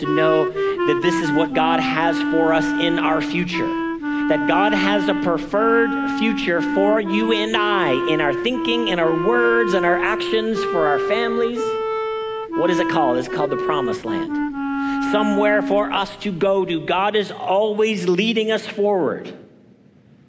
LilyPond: \new Staff \with { instrumentName = "clarinet" } { \time 4/4 \tempo 4 = 120 fis'4 g'8 f'8 e'8 d'8 c'4 | d'2. e'4 | d'2. cis'4~ | cis'4 d'4 e'4 f'4~ |
f'4 e'4 f'2~ | f'4 g'2 a'4~ | a'4 e'4. fis'16 g'16 fis'4 | e'8 d'8 cis'2. | }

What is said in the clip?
to know that this is what God has for us in our future. that God has a preferred future for you and I in our thinking, in our words, and our actions for our families. What is it called? It's called the promised land. Somewhere for us to go to. God is always leading us forward.